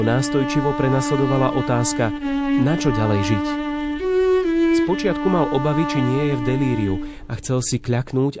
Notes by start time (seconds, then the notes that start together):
0.00 D4
2.21 C#4
2.66 D4
4.00 F#4
4.44 E4
4.90 D4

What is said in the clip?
nástojčivo prenasledovala otázka, na čo ďalej žiť. Spočiatku mal obavy, či nie je v delíriu a chcel si kľaknúť